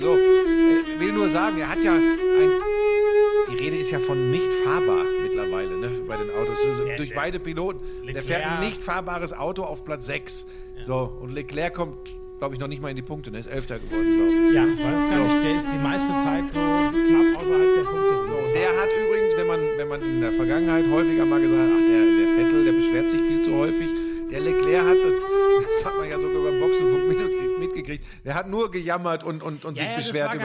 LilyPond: \new Staff \with { instrumentName = "viola" } { \time 4/4 \tempo 4 = 69 fis'8 e'8 dis'4 e'8 fis'8 gis'4 | fis'2. gis'4 | fis'1~ | fis'1 |
e'4 d'4 cis'4 d'8 e'8 | fis'8 g'8 a'2 e'4~ | e'1 | fis'4 g'8 a'16 g'16 fis'2 | }